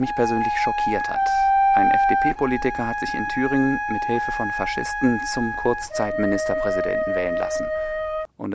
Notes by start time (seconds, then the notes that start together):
0.00 G#5
1.14 G5
2.35 G#5
5.90 D#5